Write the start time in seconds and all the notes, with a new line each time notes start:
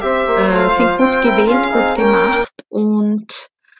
0.00 C4 G4 C5 E5
0.26 A#3
0.49 A3 F4 F5
0.76 F3
0.98 C4 G5
1.23 E4 A#4
1.47 C#4 F4 G#4 F5
1.71 C4 D#4
1.95 A#3 C#4 A#4 G5